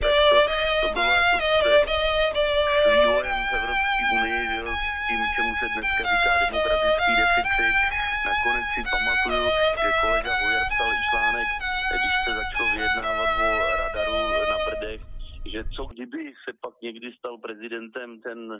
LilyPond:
\new Staff \with { instrumentName = "violin" } { \time 4/4 \tempo 4 = 129 d''4 dis''4 f''4 dis''8 d''8 | dis''4 d''2 g''4~ | g''2 gis''2~ | gis''8 g''8 f''4 dis''4 f''4 |
g''4 gis''2 fis''4 | dis''4 e''4 fis''4 gis''4~ | gis''4 fis''2 gis''8 fis''8 | e''2 dis''2 | }